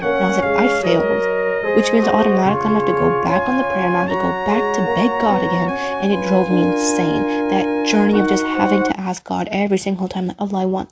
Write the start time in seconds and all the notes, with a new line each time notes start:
0.00 A#3 C#4 C#5 F#5
0.42 G#3 F5
0.80 F#3 A#4 D#5
1.62 G#3 G#4 C5
2.02 F#4
2.44 C#3 F4 G#4 C#5
3.26 C#4 C#5 G#5
4.07 F#3 F#4 A#5
4.45 G#3
4.84 A#3
5.29 B3
5.67 C#4 G#5
6.10 F4 B4
6.48 D4 A#4
8.12 D#4 F#4 F#5
8.52 C5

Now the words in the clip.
And I was like, I failed. Which means automatically I'm gonna have to go back on the prayer. I'm gonna have to go back to beg God again. And it drove me insane. That journey of just having to ask God every single time like, Allah, I want